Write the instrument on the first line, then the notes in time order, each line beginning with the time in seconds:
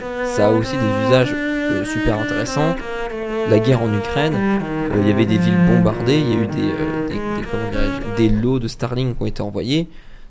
cello
0.00 B3
0.63 C4
1.22 D4
1.84 D#4
2.15 D4
2.46 C4
2.79 A#3
3.10 A3
3.75 A#3
4.32 G3
4.60 D#3
4.95 C3
5.27 F3
5.90 A#2
6.48 D#3
7.12 G#3
7.44 A#3
7.73 C#4
8.01 A#3